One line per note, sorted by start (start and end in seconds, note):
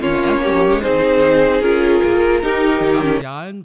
0.00 0.80 A#3
0.00 0.81 C#4
0.00 0.40 F4
0.00 0.81 C#5
0.43 0.82 G4
0.81 1.61 C4
0.81 1.62 D#4
0.81 2.42 G#4
0.81 1.61 C5
1.61 2.01 C#4
1.61 2.42 F4
1.61 3.21 A#4
2.03 2.43 A#3
2.42 3.02 D#4
2.42 2.80 D#4
2.42 3.22 G4
2.80 3.20 D#3
3.02 3.22 C#4